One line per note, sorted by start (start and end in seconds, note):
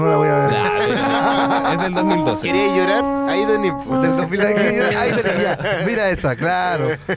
0.00 0.92 G#4
0.92 1.88 C#4
1.93 2.41 D#4
2.42 3.85 C#4
3.85 4.29 C4
4.29 5.25 G#3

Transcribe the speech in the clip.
no la voy a ver. Ah, pero es del 2012. ¿Querías llorar? Ahí de Nimpo. Del 2000, ahí ahí tenía, ya. Mira esa, claro.